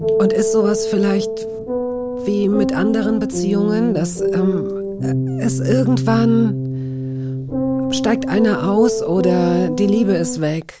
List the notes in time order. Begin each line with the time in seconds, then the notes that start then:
0.00 A3
1.67 B3
2.52 C4
3.32 F3
4.17 G3
4.99 C3
7.51 C4
8.34 B3
8.73 A3
9.16 B3